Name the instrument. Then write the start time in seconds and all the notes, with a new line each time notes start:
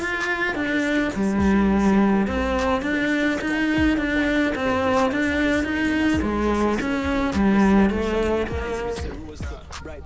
cello
0.00 F4
0.55 D4
1.15 G3
2.27 C4
2.82 D4
3.41 D#4
3.97 D4
4.54 C4
5.11 D4
5.63 D#4
6.22 G#3
6.80 C#4
7.34 G3
7.90 A3
8.47 A#3